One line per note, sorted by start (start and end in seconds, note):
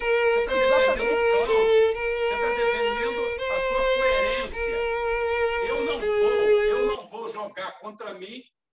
0.00 0.47 A#4
0.47 0.96 C5
0.97 1.46 A#4
1.46 1.94 A4
1.94 3.37 A#4
3.37 4.47 C5
4.52 5.99 A#4
6.00 6.95 G#4